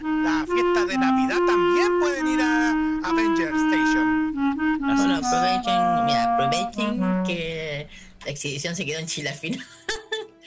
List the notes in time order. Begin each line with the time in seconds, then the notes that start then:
0.00 D#4
0.47 F4
0.89 C4
1.31 F4
2.15 D#4
3.06 E4
3.47 D#4
4.32 C#4
4.55 D#4
4.78 C#4
5.19 B3
5.62 A#3
6.73 G#3
6.95 F#3